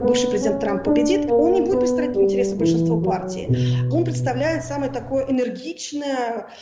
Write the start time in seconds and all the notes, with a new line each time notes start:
0.00 B3
0.40 C#4
0.86 D4
1.27 A#3
1.71 B3
2.14 G3
2.59 E3
3.01 F#3
3.48 B2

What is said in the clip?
бывший президент Трамп победит, он не будет представлять интересы большинства партии. Он представляет самое такое энергичное,